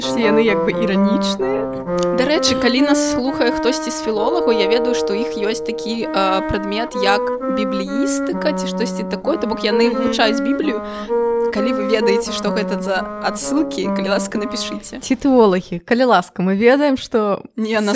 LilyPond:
\new Staff \with { instrumentName = "bassoon" } { \time 4/4 \tempo 4 = 130 c8 d8 e8 f8 g4 c4 | f4 c'4 d'4 dis'4~ | dis'4 dis2.~ | dis4 dis'2 b4 |
c'4 cis'4 fis2 | gis4 ais8 c'8 cis'4 gis4 | ais4 c'4 ais8 gis8 fis4 | gis4 cis4 g4 gis4 | }